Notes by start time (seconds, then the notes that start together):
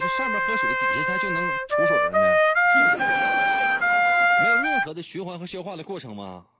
0.00 C5
1.69 D5
2.12 D#5
2.55 F5
2.99 G5
3.80 F5
4.63 G5